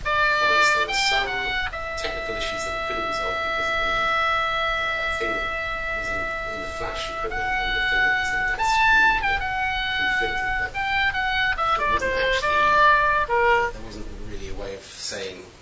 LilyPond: \new Staff \with { instrumentName = "oboe" } { \time 4/4 \tempo 4 = 140 d''2 g''4 fis''4 | e''1~ | e''1~ | e''1~ |
e''4 fis''2. | a''4. g''8 fis''2~ | fis''4 g''4 fis''4 e''8 d''8 | c''4 d''2 ais'4 | }